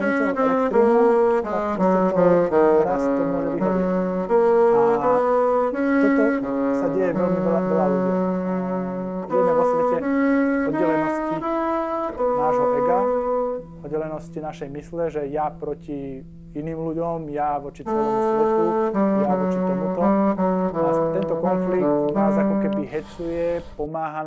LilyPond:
\new Staff \with { instrumentName = "bassoon" } { \time 4/4 \tempo 4 = 84 cis'8 c'8 ais4 gis8 fis8 f8 dis8 | cis4 fis4 ais4 b4 | cis'4 cis4 fis2~ | fis4 b4 cis'4 dis'4 |
e'4 b2 e4~ | e1~ | e4 a4. g8 fis4 | g8 fis8 e4 fis8 d8 g4 | }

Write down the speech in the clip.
niečoho elektrínu, tak proste to raz to môže vyhorieť. A toto sa deje veľmi veľa, veľa ľuďom. Žijeme vo svete oddelenosti nášho ega oddelenosti našej mysle, že ja proti iným ľuďom, ja voči celému svetu, ja voči tomuto. A tento konflikt nás ako keby hecuje, pomáha